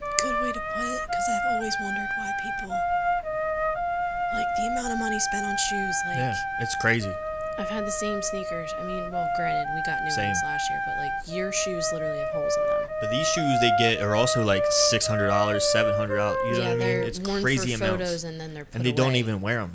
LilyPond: \new Staff \with { instrumentName = "flute" } { \time 4/4 \tempo 4 = 112 d''4 dis''4 f''4 g''4~ | g''4 f''4 dis''4 f''4~ | f''4 g''2.~ | g''4 dis''2.~ |
dis''4 f''4 g''2~ | g''4 dis''2 d''4 | dis''4 f''4 dis''4 d''4 | dis''4 d''4 c''4 ais'4 | }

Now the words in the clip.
good way to put it because I've always wondered why people like the amount of money spent on shoes. Like, yeah, it's crazy. I've had the same sneakers. I mean, well, granted, we got new Same. ones last year, but like your shoes literally have holes in them. But these shoes they get are also like six hundred dollars, seven hundred dollars. You know yeah, what I mean? It's crazy for amounts. photos and then they're put and they don't even wear them.